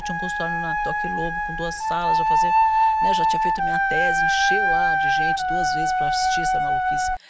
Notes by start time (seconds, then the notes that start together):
0.00 G#5
1.78 A5
3.57 G5
5.36 F#5